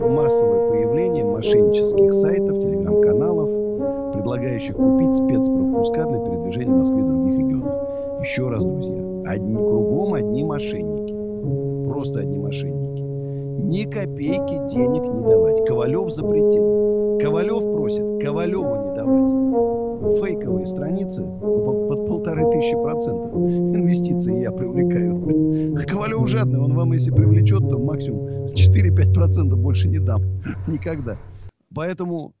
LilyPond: \new Staff \with { instrumentName = "tuba" } { \time 4/4 \tempo 4 = 63 ais4. gis8 g4 gis4 | cis'4 c'4 ais4 c'4 | cis'4 fis4 gis2 | cis2. cis'8 b8 |
a4 gis2~ gis8 cis'8 | c'8 ais8 gis8 fis4 gis4 ais8~ | ais8 f4 fis8 f8 dis8 cis8 b,8~ | b,8 gis,8 cis4 fis,2 | }